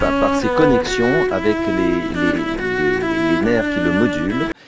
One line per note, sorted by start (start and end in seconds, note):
0.00 0.42 C#4
0.42 0.85 B3
0.87 1.29 F#4
1.29 2.14 E4
2.14 2.36 D4
2.37 2.58 E4
2.58 3.01 F#4
3.01 3.43 E4
3.43 4.29 D4
4.30 4.51 E4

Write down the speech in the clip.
par ces connexions avec les, nerfs qui le modulent,